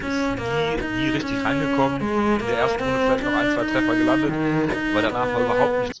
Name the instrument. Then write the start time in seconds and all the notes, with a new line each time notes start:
cello
0.01 C#4
0.37 A#3
0.81 D#4
1.21 C#4
2.00 G#3
2.40 A#3
2.79 C4
3.21 D4
3.59 D#4
4.28 D#3
4.73 D#4
5.10 B3